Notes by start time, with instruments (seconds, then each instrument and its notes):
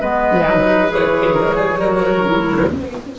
0.00 bassoon G#3, clarinet B3, oboe B4, flute D#5
0.46 bassoon F#3, clarinet D#4
0.88 bassoon E3, clarinet G#4, flute C#5
1.34 oboe A#4
1.55 oboe G#4
1.78 bassoon F#3, clarinet F#4, oboe A#4
2.26 clarinet E4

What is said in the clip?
Ja. Hvis det er det er bare en vond drøm, egentlig.